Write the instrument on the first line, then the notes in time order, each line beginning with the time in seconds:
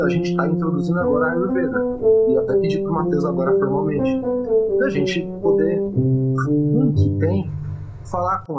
tuba
0.00 F3
1.00 B3
1.48 C4
1.72 B3
2.01 A3
2.47 G3
2.97 F3
3.45 G3
3.98 C4
4.22 B3
4.46 A3
4.68 G3
4.94 F#3
5.42 G3
5.95 C3
6.44 D3
6.94 G2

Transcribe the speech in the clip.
a gente estar tá introduzindo agora a Ayurveda. E até pedir para o Matheus agora formalmente. Da gente poder, com o que tem, falar com